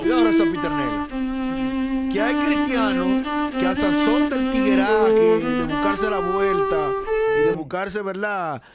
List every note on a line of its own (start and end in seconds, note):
0.02 0.54 E4
0.54 1.08 D4
1.09 2.16 C4
2.16 2.69 D4
2.69 3.23 C4
3.24 3.51 D4
3.53 3.76 C4
3.76 4.30 D4
4.31 4.85 C4
4.86 5.40 A3
5.41 5.68 B3
5.69 5.96 D4
5.96 7.04 G4
7.06 7.55 A4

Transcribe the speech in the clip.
Cuidado, Rosa Piternela. Sí. Que hay cristianos que a sazón del tigueraje, de buscarse la vuelta y de buscarse, ¿verdad?